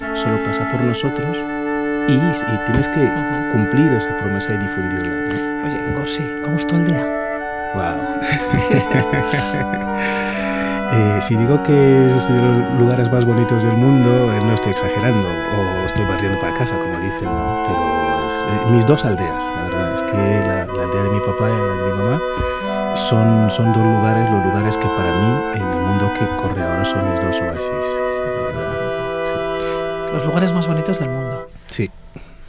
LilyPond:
<<
  \new Staff \with { instrumentName = "flute" } { \time 4/4 \tempo 4 = 61 e''4 fis''2.~ | fis''2. e''8 fis''8~ | fis''2~ fis''8 e''4 fis''8~ | fis''2.~ fis''8 gis''8~ |
gis''4. fis''8 g''8 fis''4. | e''4 dis''2 e''4 | g''4 fis''2 e''4 | dis''4 e''2. | }
  \new Staff \with { instrumentName = "oboe" } { \time 4/4 a'1~ | a'1~ | a'8 b'4. ais'8 b'4 ais'8~ | ais'4. b'2~ b'8~ |
b'4. c''2 b'8~ | b'8 a'8 b'2.~ | b'4 c''4 b'4 g'8 a'8 | b'1 | }
  \new Staff \with { instrumentName = "clarinet" } { \time 4/4 cis'4 d'2.~ | d'1~ | d'2~ d'8 cis'8 b8 cis'8~ | cis'4. dis'8 e'8 fis'8 dis'8 e'8~ |
e'2.~ e'8 dis'8 | e'4 fis'2 b4 | e'2 dis'4 e'4 | fis'4 g'2. | }
  \new Staff \with { instrumentName = "bassoon" } { \time 4/4 a4 d2.~ | d2~ d8 d'4. | cis'8 b8 a8 g2 fis8~ | fis4. b8 cis'8 dis'8 b8 e'8~ |
e'8 e4 a2 b8 | c'4 b2 g8 fis8 | e4 a4 b4 c'4 | b4 e2. | }
>>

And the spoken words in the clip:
solo pasa por nosotros y, y tienes que cumplir esa promesa y difundirla. ¿no? Oye, Gorsi, ¿cómo es tu aldea? Wow. Eh, si digo que es de los lugares más bonitos del mundo, eh, no estoy exagerando o estoy barriendo para casa, como dicen, ¿no? Pero es, eh, mis dos aldeas, la verdad, es que la, aldea de mi papá y la de mi mamá son, son dos lugares, los lugares que para mí en el mundo que corre ahora son mis dos oasis, la verdad. Sí. Los lugares más bonitos del mundo. Sí,